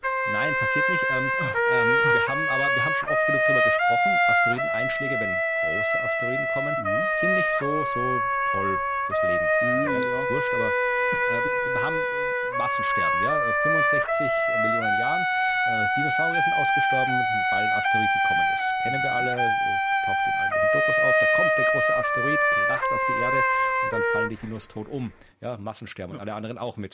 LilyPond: \new Staff \with { instrumentName = "trumpet" } { \time 4/4 \tempo 4 = 79 c''2 ais'4 cis''4 | dis''4 f''4 e''2~ | e''4 dis''4 cis''2 | dis''4 b'2.~ |
b'8 cis''4 d''4 e''4 fis''8~ | fis''4. g''4 fis''4 g''8~ | g''8 fis''4 g''4. dis''4~ | dis''4 d''4 c''4. ais'8 | }